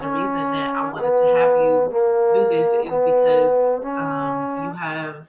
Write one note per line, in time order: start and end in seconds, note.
0.00 0.95 C#4
1.00 1.90 B3
1.90 2.85 A#3
2.89 3.82 B3
3.82 4.76 C#4